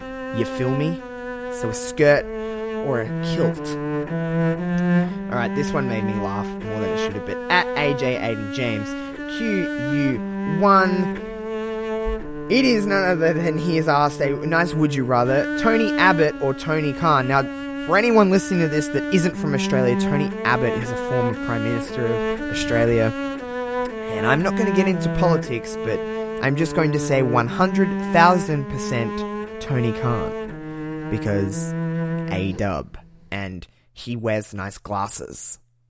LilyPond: \new Staff \with { instrumentName = "cello" } { \time 4/4 \tempo 4 = 59 c'4 b4 a4 e8 d8 | e8 f8 g4. a8 b4 | cis'4 d'4 g4 a4 | d2. d'4 |
cis'2 d'4 g4 | a8 b8 cis'8 a8 d'8 cis'8 b8 a8 | g8 e8 a4 d4 g4 | gis4 a4 dis4 e4 | }